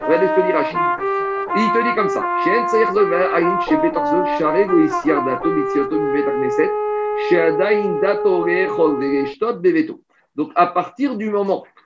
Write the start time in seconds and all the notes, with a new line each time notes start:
0.01 D#4
0.74 F4
0.99 G4
1.49 F4
1.97 G4
2.21 F4
2.97 G4
3.42 F4
3.69 D#4
3.93 D4
4.42 D#4
4.67 G4
4.90 F4
5.06 G4
5.15 F4
5.42 G4
5.91 G#4